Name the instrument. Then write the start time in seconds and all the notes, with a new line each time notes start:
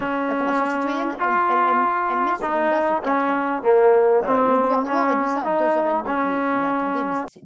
trombone
0.00 C#4
1.18 F4
2.42 D#4
3.03 C#4
3.62 A#3
4.26 C4
4.85 C#4
5.44 D#4
6.06 C#4